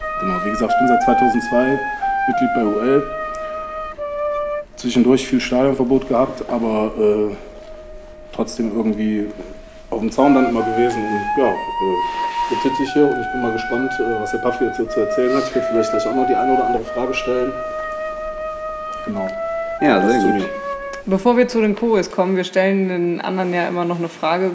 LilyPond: \new Staff \with { instrumentName = "flute" } { \time 4/4 \tempo 4 = 91 dis''4 f''8 g''8 gis''4 g''8 f''8 | dis''2 d''4 dis''4~ | dis''1~ | dis''2.~ dis''8 f''8 |
fis''8 gis''4 ais''2 fis''8~ | fis''2~ fis''8 dis''4 e''8~ | e''8 fis''4 dis''2~ dis''8~ | dis''4 e''4 g''4 cis''4 | }